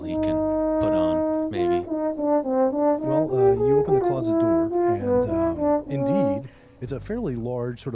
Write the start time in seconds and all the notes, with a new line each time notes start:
0.00 D#4
1.54 F4
1.86 D#4
2.16 D4
2.43 C4
2.71 D4
2.98 D#4
3.28 G4
3.56 G#4
3.88 G4
4.00 F4
4.16 E4
4.70 F4
4.99 B3
5.26 E4
5.56 D4
5.86 C#4